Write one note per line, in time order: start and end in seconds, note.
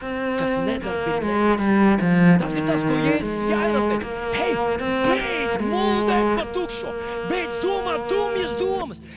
0.01 0.81 C4
0.82 1.22 A#3
1.22 1.58 G#3
1.58 1.98 G3
2.00 2.40 F3
2.40 3.20 D#3
3.21 4.01 G#3
4.02 4.79 A#3
4.79 5.19 C4
5.20 5.59 A#3
5.59 6.39 G#3
6.40 8.80 A#3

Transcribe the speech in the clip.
kas nedarbina neticību. Tas ir tas, ko Jēzus Jāiram teica. Hei, beidz muldēt pa tukšo, beidz domāt dumjas domas,